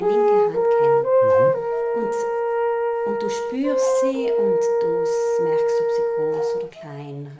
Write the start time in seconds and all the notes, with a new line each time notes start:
0.00 G#4
0.53 A#4
1.03 C5
1.54 A#4
3.62 C5
4.14 A#4